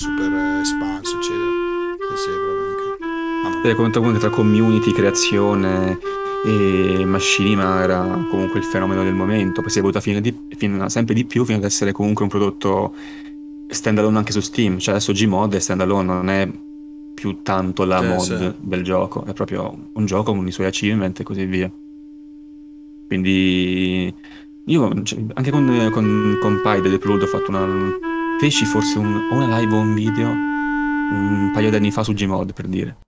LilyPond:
\new Staff \with { instrumentName = "clarinet" } { \time 4/4 \tempo 4 = 60 d'4 f'4 g'4 e'4 | f'2 g'2 | e'2 d'2~ | d'1~ |
d'1~ | d'1~ | d'4. e'8 fis'4 g'8 fis'8 | e'8 d'8 e'4 d'2 | }